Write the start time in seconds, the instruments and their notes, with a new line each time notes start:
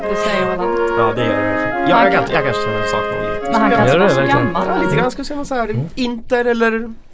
0.00 bassoon G#3, clarinet G#4, oboe C5, flute D#5
0.30 clarinet F#4
0.56 bassoon A#3, clarinet F4, oboe A#4, flute C#5
1.14 bassoon C4, clarinet D#4, oboe G#4, flute D#5
1.71 bassoon C#4, clarinet F4, flute F5
1.98 clarinet G4, oboe A#4
2.26 bassoon G#3, clarinet G#4, oboe C5, flute D#5
3.40 bassoon C#4, oboe C#5, flute F5
3.97 bassoon C#3, clarinet F4, oboe G#4, flute C#5
4.54 bassoon F#3, clarinet F#4, oboe A#4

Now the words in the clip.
Det säger väl allt. Ja det gör det verkligen. Ja, jag, kan, jag kanske känner att jag saknar honom lite. Men han kanske var så gammal. Ja lite grann skulle jag säga så här. Mm. Inter eller